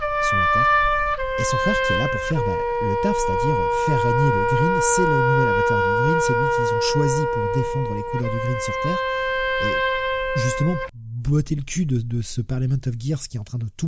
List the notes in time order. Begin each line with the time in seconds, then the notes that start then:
0.00 D5
1.17 C5
2.34 A#4
8.22 C5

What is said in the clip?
sur la Terre et son frère qui est là pour faire bah, le taf, c'est-à-dire faire régner le Green. C'est le nouvel avatar du Green, c'est lui qu'ils ont choisi pour défendre les couleurs du Green sur Terre. Et justement, botter le cul de, ce Parliament of Gears qui est en train de tout